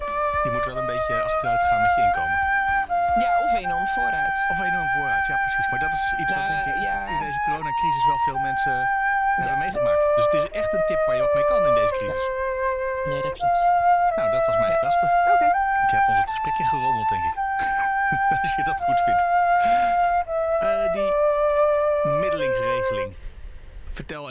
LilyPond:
\new Staff \with { instrumentName = "flute" } { \time 4/4 \tempo 4 = 83 d''4 dis''4 f''4 g''4 | f''4 g''2.~ | g''4.~ g''16 ais''16 gis''8 ais''4 g''8~ | g''4. d''4 dis''4 d''8~ |
d''8 c''2 f''4 e''8~ | e''8 f''4 g''4 a''4. | g''2 f''2 | e''4 d''2 c''4 | }